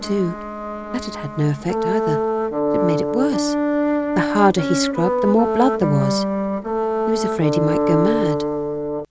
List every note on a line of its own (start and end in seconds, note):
0.00 1.64 G#3
1.68 2.50 A3
2.50 3.30 D3
3.30 4.53 D4
4.56 4.94 C#4
4.94 5.35 B3
5.37 5.78 A3
5.79 6.61 G3
6.63 7.39 A3
7.39 9.03 D3